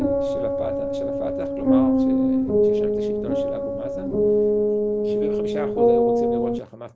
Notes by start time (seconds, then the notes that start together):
0.00 C#4
1.64 C4
2.48 G#3
3.27 C#4
4.12 G#3
5.76 A#3